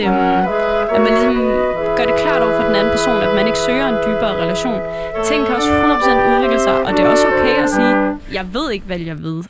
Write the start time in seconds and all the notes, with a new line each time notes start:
0.00 F#3 C#4 A#4 F#5
0.42 G#3 G#4 B4 E5
0.87 A#3 F#4 C#5
1.33 B3 B4 D#5
1.72 E3 G#4 E5
5.12 A3 A4 C#5
5.55 D4 D5 F#5
5.98 B3 G4 G5
6.41 C4 C5 E5
6.85 D4 F#4 A4 D5
7.30 D3 C5
7.53 D4
7.70 G3 G4 B4